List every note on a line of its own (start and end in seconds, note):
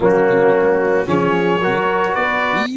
0.00 1.05 F#3
0.00 1.06 A#3
0.00 1.07 C#4
0.00 1.09 F#4
1.06 1.59 F3
1.06 1.60 C#4
1.06 1.60 G#4
1.06 2.14 C#5
1.59 2.13 F#3
1.59 2.66 F#4
1.59 2.12 A#4
2.12 2.66 B3
2.12 2.66 B4
2.12 2.66 D5